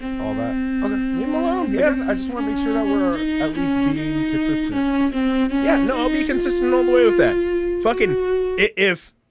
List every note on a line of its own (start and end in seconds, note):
0.00 2.36 C4
2.36 3.14 C#4
3.14 3.53 D#4
3.55 3.95 C#4
3.95 4.72 D#4
4.72 5.11 C#4
5.12 5.49 C4
5.49 5.89 C#4
5.92 6.30 D#4
6.30 7.88 F4
7.90 8.67 F#4